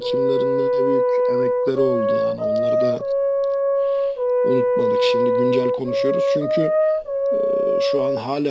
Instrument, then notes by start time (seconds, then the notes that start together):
horn
0.00 B4
1.74 C#5
2.38 D#5
2.98 C#5
4.16 B4
5.84 C#5
6.40 D#5
7.04 C#5